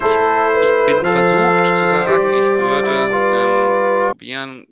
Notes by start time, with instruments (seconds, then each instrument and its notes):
0.00 tuba A3, trombone E4, horn A4, trumpet C5
0.53 horn B4
1.00 tuba F3, trombone A4, horn C5, trumpet F5
2.06 tuba G3, trombone G4, trumpet D5
2.58 trombone F4
2.83 trombone E4
3.11 trombone F4, horn B4